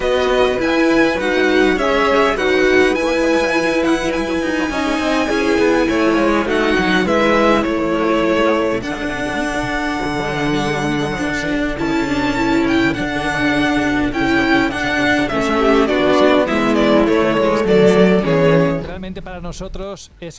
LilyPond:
<<
  \new Staff \with { instrumentName = "violin" } { \time 4/4 \tempo 4 = 102 dis''4 gis''4 fis''4 e''4 | fis''4 gis''4. fis''8 gis''4~ | gis''2. fis''4 | e''4 cis''2 fis''4~ |
fis''1 | a''4. g''8 fis''2 | g''4 fis''4 e''4 d''4 | e''8 d''8 cis''4 d''4 cis''4 | }
  \new Staff \with { instrumentName = "violin" } { \time 4/4 b'2. cis''4 | b'1 | dis''4 gis'4 cis''4 fis'4 | b'4 a'2.~ |
a'1~ | a'1~ | a'2~ a'8 g'8 fis'4 | e'2 a'4 gis'4 | }
  \new Staff \with { instrumentName = "viola" } { \time 4/4 fis'4 e'4 fis'4 gis'4 | fis'4 e'2. | dis'4 e'2 dis'4 | e'2. d'4~ |
d'1 | e'8 d'8 e'4 d'2 | e'4 d'4 cis'4 d'4 | b4 a2 cis'4 | }
  \new Staff \with { instrumentName = "cello" } { \time 4/4 b4 e'4 dis'4 cis'4 | dis'4 e'2~ e'8 dis'8 | cis'8 c'8 cis'8 b8 a8 gis8 a8 fis8 | gis4 a2 d'4~ |
d'4 d2 d'4 | cis'2 d'2 | cis'4 d'4 a4 b4 | gis4 a8 gis8 fis4 e4 | }
>>